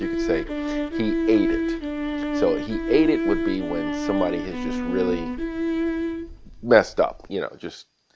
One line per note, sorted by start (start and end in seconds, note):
0.00 0.45 E4
0.48 0.91 D4
0.91 1.80 E4
1.80 2.69 D4
2.69 3.58 E4
3.58 4.47 D4
4.50 5.38 B3
5.38 6.27 E4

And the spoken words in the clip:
You could say he ate it. So he ate it would be when somebody has just really messed up, you know, just